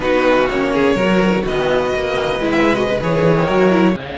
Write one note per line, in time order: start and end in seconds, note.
0.00 0.48 B3
0.00 0.47 D#4
0.00 0.73 F#4
0.00 0.48 B4
0.49 0.94 A#3
0.49 0.99 C#4
0.49 1.45 C#5
0.73 0.95 G#4
0.94 1.42 F#3
0.94 2.40 F#4
0.94 1.43 A#4
1.45 1.94 B3
1.45 3.44 B4
1.45 2.52 D#5
1.94 2.39 A#3
2.39 2.99 G#3
2.39 2.75 E4
2.52 2.74 E5
2.74 2.87 F#4
2.74 2.98 D#5
2.88 3.00 B4
3.00 3.48 E3
3.00 3.48 G#4
3.00 3.96 C#5
3.44 3.96 F#3
3.44 3.71 F#4
3.44 3.92 A#4
3.71 3.95 E4